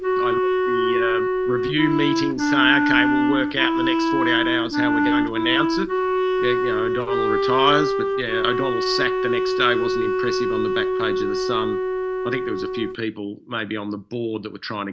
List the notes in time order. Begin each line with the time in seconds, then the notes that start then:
0.00 F#4
1.74 E4
2.35 D4
3.56 E4
4.70 D4
5.31 E4
5.86 F#4
7.05 G4
8.26 F#4